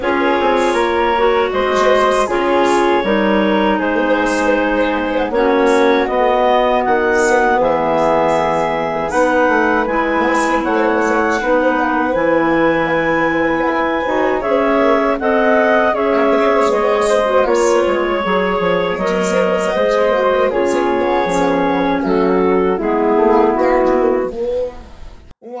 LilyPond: <<
  \new Staff \with { instrumentName = "clarinet" } { \time 4/4 \tempo 4 = 79 cis''2 dis''4 cis''4~ | cis''4 c''2 cis''4 | dis''4 fis''4 e''2 | fis''4 gis''4 fis''2 |
gis''2. e''4 | fis''4 e''4 dis''4 cis''4~ | cis''4 dis''2 cis''4~ | cis''4 a'4 gis'4 fis'4 | }
  \new Staff \with { instrumentName = "flute" } { \time 4/4 gis'4 ais'4 c''4 gis'4 | ais'4 gis'2 fis'4~ | fis'2 gis'2 | b'2 cis''4 b'4~ |
b'2. cis''4 | dis''4 cis''4. c''8 cis''4~ | cis''2 c''4 gis'4~ | gis'4 fis'4 e'2 | }
  \new Staff \with { instrumentName = "clarinet" } { \time 4/4 f'4. fis'4. f'4 | dis'2. cis'4 | b1 | dis'4 e'2 dis'4 |
e'2~ e'8 fis'8 gis'4 | a'4 gis'4.~ gis'16 fis'16 f'4 | gis'4 ais'4 gis'8 fis'8 f'4 | cis'2 b2 | }
  \new Staff \with { instrumentName = "bassoon" } { \time 4/4 cis'8 c'8 ais4 gis4 cis4 | g4 gis2 ais4 | b4 dis4 e2 | b8 a8 gis4 a4 b4 |
e2 e'8 dis'8 cis'4 | c'4 cis'4 gis4 ais8 gis8 | fis8 f8 fis4 gis4 cis4 | f4 fis4 gis8 a8 b4 | }
>>